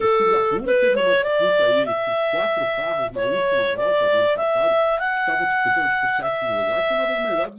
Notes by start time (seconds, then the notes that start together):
0.00 A4
0.65 B4
0.95 C#5
1.23 D5
1.85 E5
3.15 C#5
3.76 D5
4.37 E5
4.99 F#5
6.22 E5